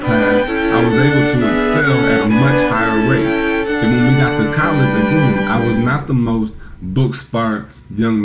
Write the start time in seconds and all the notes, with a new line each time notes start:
0.00 B3 D4 B4 G5
0.47 C#4 E4 A4
0.90 D4 F#5
1.39 B3 G#4 E5
1.82 C#4 A4 F#5
2.29 B3 D4 B4 G#5
2.74 C#4 E4 A4 A5
3.23 G5
3.65 D4 F#5
4.15 D3
4.58 G3 B4 G5